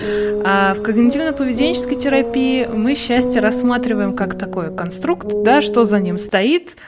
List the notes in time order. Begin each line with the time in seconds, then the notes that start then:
0.00 G#3
1.02 C#4
1.56 B3
2.09 A#3
3.16 B3
4.18 F#3
5.22 G#3